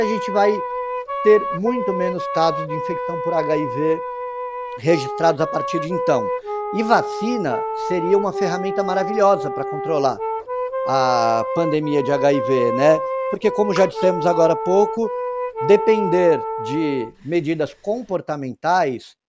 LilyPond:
\new Staff \with { instrumentName = "saxophone" } { \time 4/4 \tempo 4 = 112 b'2 cis''4 b'4 | cis''4 b'2.~ | b'4 gis'4 cis''4 b'4 | gis'2 a'4. g'8~ |
g'2. a'8 b'8 | c''2 b'4 c''4~ | c''4 b'4 a'2 | b'4 a'2. | }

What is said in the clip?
a gente vai ter muito menos casos de infecção por HIV registrados a partir de então. E vacina seria uma ferramenta maravilhosa para controlar a pandemia de HIV, né? Porque, como já dissemos agora há pouco, depender de medidas comportamentais,